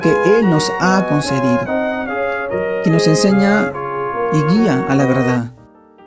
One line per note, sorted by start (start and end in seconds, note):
0.00 0.43 G#3
0.00 0.43 F4
0.00 0.39 B4
0.00 0.41 G#5
0.39 0.81 F#3
0.39 1.25 F#4
0.39 0.80 A#4
0.39 0.83 A#5
0.81 1.22 B3
0.81 1.24 D#5
0.81 1.65 G#5
1.22 1.64 C#4
1.22 1.66 F4
1.22 1.66 C#5
1.65 2.08 C4
1.65 2.07 D#4
1.65 2.05 D#5
1.65 2.06 F#5
2.05 2.50 C#4
2.05 2.49 G#4
2.05 2.88 C#5
2.05 2.48 F5
2.49 2.91 F#3
2.49 2.88 A#4
2.49 3.30 D#5
2.88 3.28 G#3
2.88 3.71 G#4
2.88 3.32 C5
3.28 4.11 C#3
3.28 3.72 C#5
3.28 3.71 F5
3.72 4.55 F4
3.72 4.13 G#4
3.72 4.97 C#5
4.13 4.55 A#3
4.13 4.97 A#4
4.55 4.96 F#3
4.55 5.37 F#4
4.96 5.37 B3
4.96 5.17 B4
4.96 5.37 D#5
5.17 5.37 A#4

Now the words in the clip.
que Él nos ha concedido, que nos enseña y guía a la verdad.